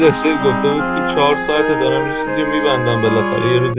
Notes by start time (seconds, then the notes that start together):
0.00 G#3 C4 D#4 G#4
0.38 G3
0.76 F3 F4
1.13 G#4
1.50 D#3 D#4 A#4
1.87 G4
2.25 G#3 G#4 C5
3.00 G3 F4 C#5
3.38 F3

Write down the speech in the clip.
داشته گفته بود که چهار ساعته دارم یه چیزی رو میبندم بالاخره یه روز